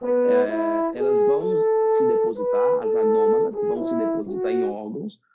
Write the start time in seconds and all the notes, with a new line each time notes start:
0.01 B3
0.48 E4
0.96 G#4
1.40 A4
2.35 B4
2.81 A4
3.53 G#4
3.76 E4
4.27 F#4